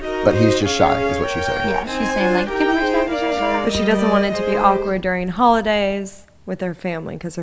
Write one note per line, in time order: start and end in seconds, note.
0.00 0.61 D#4
0.00 0.62 F#4
0.00 0.32 A#4
0.00 0.63 D#5
0.32 0.62 C5
0.62 1.24 C#4
0.62 1.22 G#4
0.62 1.86 C#5
0.62 1.22 F5
1.22 1.86 A#3
1.22 1.84 A#4
1.22 1.84 G5
1.85 2.17 C4
1.85 2.15 D#4
1.85 2.46 C5
1.85 2.45 G#5
2.18 2.49 D4
2.18 2.46 F4
2.45 3.06 D#4
2.45 2.76 G4
2.45 2.77 A#4
2.45 3.07 G5
2.77 3.06 G#4
2.77 3.10 C5
3.06 3.37 A#3
3.06 4.29 A#4
3.06 3.71 D5
3.06 3.67 F5
3.38 3.69 G#3
3.67 4.30 G3
3.67 4.90 D#5
3.67 3.97 D#5
3.97 4.28 D5
4.31 4.93 G#3
4.31 4.62 G#4
4.31 4.93 C5
4.62 4.93 G4